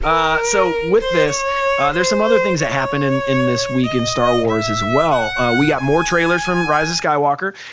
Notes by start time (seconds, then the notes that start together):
0.02 A#4
1.01 C5
1.26 C#5
1.93 C5
2.58 C#5
3.83 D#5
4.47 E5
5.11 F#5
5.77 G#5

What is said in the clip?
Uh, so with this, uh, there's some other things that happen in, in this week in Star Wars as well. Uh, we got more trailers from Rise of Skywalker.